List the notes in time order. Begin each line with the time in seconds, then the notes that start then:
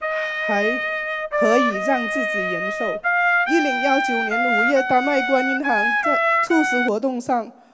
0.01 D#5
1.31 D5
1.71 D#5
3.03 F5
3.46 G5
4.30 F5
4.75 F#5
5.62 G#5
6.03 E5
6.49 F#5